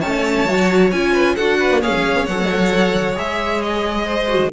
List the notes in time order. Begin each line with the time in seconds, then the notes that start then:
0.00 A3 C#4 C#5 A5
0.46 F#3 F#4
0.91 C#4 F4 G#5
1.12 B4
1.35 D4 F#4 A4 F#5
1.59 B4
1.81 C#4 G#4 C#5 F5
2.26 F#3 A4 F#5
3.14 G#3 G#4 E5
3.61 D#5
4.05 C5
4.27 F#4